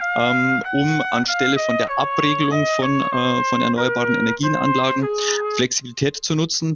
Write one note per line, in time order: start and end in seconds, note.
0.00 0.63 F5
0.63 1.27 F#5
1.27 1.56 F5
1.56 1.87 D#5
1.88 2.51 C#5
2.51 2.82 D#5
2.82 3.12 C#5
3.12 3.75 C5
3.76 4.40 A#4
4.42 5.02 C5
5.02 5.65 G#4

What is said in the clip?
ähm, um anstelle von der Abregelung von, äh, von erneuerbaren Energienanlagen Flexibilität zu nutzen.